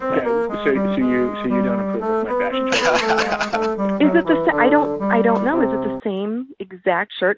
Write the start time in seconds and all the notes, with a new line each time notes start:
0.00 C4
0.24 A#3
0.48 G#3
0.74 G3
0.99 G#3
1.48 G3
2.00 A3
2.27 B3
2.50 C4
2.78 B3
2.99 A3
3.25 G#3
3.52 A3
3.76 G3
4.00 F#3
4.24 E3
4.49 D3
4.98 G3
5.50 C3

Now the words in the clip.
Yeah. So so you so you don't approve of my fashion choices? is it the same? I don't I don't know. Is it the same exact shirt?